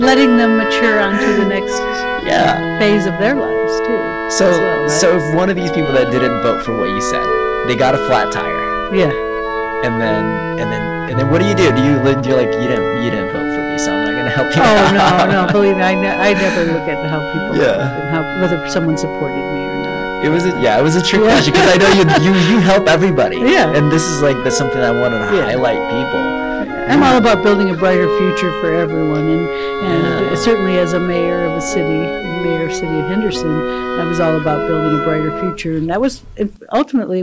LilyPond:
<<
  \new Staff \with { instrumentName = "oboe" } { \time 4/4 \tempo 4 = 54 a'4 b'2 cis''4~ | cis''4 fis''8 e''8 d''4 e''8 d''8 | cis''4 b'4 a'4 e''4 | fis''2 gis''4 fis''4 |
f''4 fis''2 cis''4~ | cis''4 dis''4 f''4 fis''4 | f''4 dis''4 f''2 | fis''2 dis''4 e''4 | }
  \new Staff \with { instrumentName = "oboe" } { \time 4/4 e'4. fis'8 gis'4 a'4~ | a'4 cis''4 b'2~ | b'8 a'4 gis'8 e'4 a'4~ | a'2 b'4 ais'4 |
gis'4 ais'2.~ | ais'4 b'2 ais'4 | gis'8 ais'8 c''4 cis''2~ | cis''4 b'8 ais'8 b'2 | }
  \new Staff \with { instrumentName = "horn" } { \time 4/4 cis'4 b4 e'2~ | e'4 cis'4 fis'4 e'4~ | e'2 cis'2 | d'2. cis'4~ |
cis'2. fis'4~ | fis'2 gis'4 cis'8 dis'8 | f'8 fis'8 gis'2. | cis'4 fis'2 e'4 | }
  \new Staff \with { instrumentName = "tuba" } { \time 4/4 a4 gis4 e4 a4~ | a4 ais4 b8 a8 gis4 | a4 e4 a,4 a4 | d'4 cis'4 b4 cis'4 |
cis4 fis2.~ | fis4 b4 ais8 gis8 ais8 c'8 | cis'4 gis4 cis'4 b4 | ais8 gis8 fis4 b4 gis4 | }
>>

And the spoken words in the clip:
letting them mature onto the next Yeah. phase of their lives too? So as well, right? so if one of these people that didn't vote for what you said, they got a flat tire. yeah. And then and then and then what do you do? Do you you like you didn't you didn't vote for me, so I'm not going to help you. Oh no, out. no! Believe me, I, ne- I never look at how people Yeah. and how whether someone supported me or not. It was a, Uh, yeah, it was a trick Yeah. question because I know you you you help everybody. Yeah. and this is like that's something I wanted to Yeah. highlight people. I'm all about building a brighter future for everyone, and and Yeah. certainly as a mayor of a city, mayor of city of Henderson, I was all about building a brighter future, and that was ultimately